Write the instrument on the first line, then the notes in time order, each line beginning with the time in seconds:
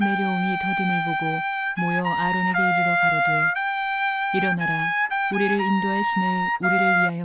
trumpet
0.00 G5
1.76 G#5
2.04 A#5
2.53 F5
3.55 G5
4.58 G#5
5.10 G5
5.33 G#5
5.58 A#5
6.62 F5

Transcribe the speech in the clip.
내려옴이 더딤을 보고 모여 아론에게 이르러 가로되 일어나라 우리를 인도할 신을 우리를 위하여